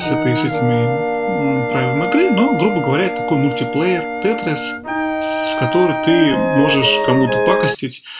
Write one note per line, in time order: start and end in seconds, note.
0.00 0.50 D#3
0.00 0.49 D#4
0.00 6.31 A#4
0.00 0.48 F#5
0.48 4.85 A#3
0.48 4.83 D4
0.48 4.83 F5
4.83 7.74 D#4
4.83 6.06 D#4
4.83 6.28 G5
6.06 6.31 D4
6.28 6.56 C4
6.28 6.79 C5
6.28 6.76 G#5
6.57 6.79 A#3
6.79 7.03 G#3
6.79 7.26 C#5
6.79 7.26 A#5
7.05 7.27 G3
7.26 7.75 G#3
7.26 7.75 C5
7.26 7.75 G#5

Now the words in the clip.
с, этой, с этими правилами игры, но, грубо говоря, такой мультиплеер Тетрис, в который ты можешь кому-то пакостить,